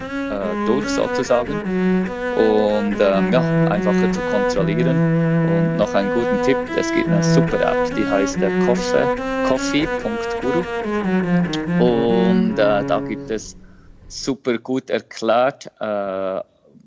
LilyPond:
\new Staff \with { instrumentName = "cello" } { \time 4/4 \tempo 4 = 144 cis'4 gis4 cis'8 b8 ais8 gis8 | fis4 b4. ais8 gis8 fis8 | e4 fis4 b4 e4~ | e2 b2 |
e'4 e4 b4 cis'4 | fis4 b4 c'4 cis'8 b8 | ais4 b8 ais8 gis8 fis8 f8 dis8 | f8 cis8 fis4 cis2 | }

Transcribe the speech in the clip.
äh, durch sozusagen und ähm, ja, einfacher zu kontrollieren. Und noch einen guten Tipp, es gibt eine super App, die heißt äh, Coffee, coffee.guru und äh, da gibt es super gut erklärt äh,